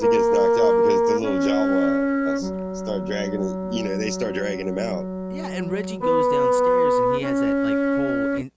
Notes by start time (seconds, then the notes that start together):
0.00 A#3
1.21 C#4
2.41 F#3
6.00 B3
7.21 C#4